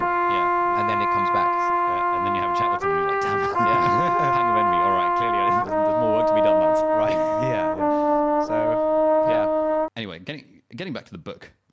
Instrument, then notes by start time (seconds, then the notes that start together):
trombone
0.00 F4
2.81 G4
3.54 F4
5.66 D#4
7.77 D4
8.47 D#4